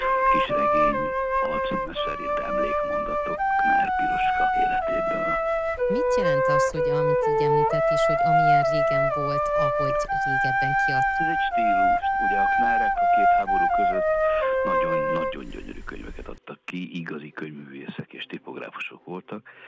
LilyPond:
\new Staff \with { instrumentName = "flute" } { \time 4/4 \tempo 4 = 125 c''4 d''4 c''2 | d''2. g''4 | fis''2 e''2 | b'4 c''4 b'4 a'4 |
e''4 f''4 e''4 d''4~ | d''4 g''2. | f''4 g''2 f''4 | g''8 f''8 dis''4 c''2 | }